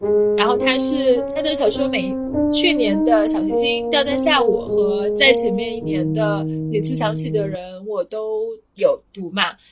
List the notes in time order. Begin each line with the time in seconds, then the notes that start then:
0.01 G#3
0.59 C4
1.15 C#4
1.73 C4
2.33 D4
2.91 D#4
3.49 A#3
4.08 C4
4.36 A#3
4.67 G#3
5.24 A#3
5.81 D#3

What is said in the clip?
然后他是他的小说，每去年的《小行星掉在下午》和在前面一年的《屡次想起的人》，我都有读嘛。